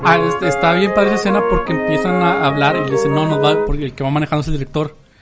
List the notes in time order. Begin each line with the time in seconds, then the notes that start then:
0.00 C#3 F4 G#4 C#5
0.39 C#4 G#4 C#5 F5
0.83 G#3 C5 D#5
1.02 F#4
1.23 A#3 F4 A#4 C#5
1.65 C4 D#4 G#4 D#5
2.05 C#4 F5
2.48 G#3 D#5
2.68 C4
2.87 G3 A#3 A#4 C#5
3.09 D#4
3.28 G#3 G#4 B4